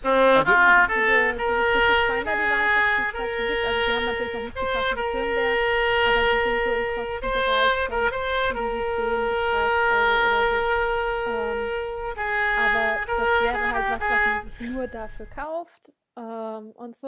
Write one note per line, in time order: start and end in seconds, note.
0.03 0.44 C4
0.44 0.88 F4
0.88 1.33 A4
1.37 2.25 A#4
2.25 3.13 G#4
3.13 4.49 A#4
4.55 4.95 C5
4.95 7.21 A#4
7.22 7.89 C5
7.90 8.11 A#4
8.11 8.54 C5
8.54 12.15 A#4
12.16 13.06 G#4
13.07 13.52 A#4
13.53 13.73 G#4
13.73 13.96 G4
14.00 14.45 G#4